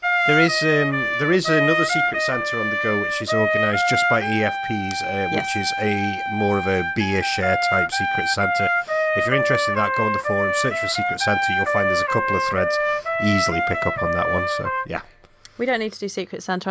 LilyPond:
\new Staff \with { instrumentName = "trumpet" } { \time 4/4 \tempo 4 = 129 f''4 dis''4 d''4 dis''4 | f''8 dis''8 d''2 dis''4 | f''4 g''2.~ | g''2. gis''8 g''8 |
f''4 g''4 f''4 dis''4 | d''4 c''4 d''4 e''8 f''8 | g''4 d''4 c''4 d''4 | e''4 f''8 e''8 d''4. c''8 | }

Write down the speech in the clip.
There is um, there is another Secret Santa on the go, which is organised just by EFPs, uh, Yes. which is a more of a beer share type Secret Santa. If you're interested in that, go on the forum, search for Secret Santa. You'll find there's a couple of threads. Easily pick up on that one. So yeah, We don't need to do Secret Santa.